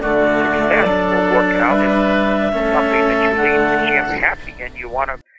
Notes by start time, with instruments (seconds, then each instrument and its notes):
0.00 bassoon D3, cello A3, oboe F#4, clarinet D5
0.84 bassoon F#3, cello D4, oboe A4
1.68 bassoon G3, oboe B4, clarinet E5
2.52 bassoon A3, cello C#4, oboe A4
3.32 bassoon D3, cello A3, clarinet F#5